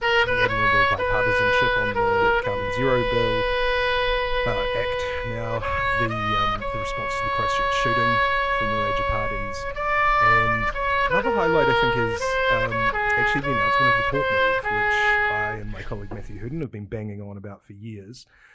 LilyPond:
\new Staff \with { instrumentName = "oboe" } { \time 4/4 \tempo 4 = 123 ais'8 b'8 cis''4 b'2 | ais'4 b'2.~ | b'2.~ b'8 cis''8~ | cis''8 dis''4 cis''2~ cis''8~ |
cis''1 | d''2 cis''8. b'16 ais'4~ | ais'4 c''4 cis''8 gis'4 cis''8~ | cis''4 c''4 gis'2 | }